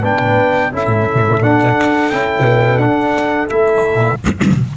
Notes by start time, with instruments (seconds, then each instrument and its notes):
0.00 tuba B3, trombone D4, horn B4, trumpet G5
0.72 tuba C#4, trombone E4, horn A4, trumpet E5
1.41 tuba D4, trombone D4, trumpet F#5
2.09 tuba C#4, trombone E4, trumpet G5
2.76 tuba D4, trombone D4, trumpet F#5
3.48 tuba A3, trombone E4, trumpet E5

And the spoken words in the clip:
nem tudom, hogy filmeknél hogy mondják. Uh, a,